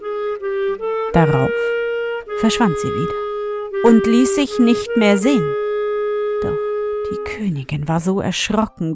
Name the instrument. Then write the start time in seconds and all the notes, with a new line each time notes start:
clarinet
0.00 G#4
0.40 G4
0.78 A4
1.12 A#4
2.26 G#4
3.70 G4
4.47 G#4
4.85 A#4
5.20 G#4